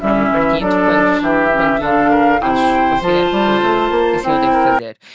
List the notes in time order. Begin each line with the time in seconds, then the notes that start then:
0.00 G3 C#4 E4 E5
0.30 E3
0.59 F#3 D4 A4 D5
1.21 E3 G4 E5
1.51 C#4
1.79 D3 D4 A4 F5
2.10 A#4
2.40 C3 E4 C5 G5
3.00 F3 F4 A5
3.31 G3
3.62 A3
3.90 A#3
4.22 C4 E4 G5
4.52 A#4